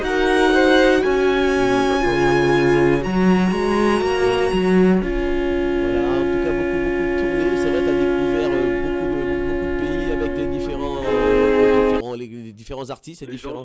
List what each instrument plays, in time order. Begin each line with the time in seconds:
0.00 cello D#4, viola F#4, violin A#4 F#5
0.54 violin C5
1.02 cello C#4, violin C#5 G#5
2.00 cello C#3, viola F4
3.00 cello F#3, viola F#4, violin A#5
3.51 cello G#3
4.01 cello A#3
4.52 cello F#3
5.01 cello C#4, viola F4, violin G#5
11.03 cello C4, viola D#4, violin G#4